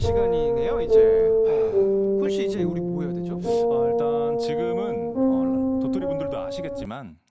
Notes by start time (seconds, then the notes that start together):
0.02 A#3
0.87 A3
1.71 G3
2.57 F3
3.44 A#3
5.14 C4
5.99 C#4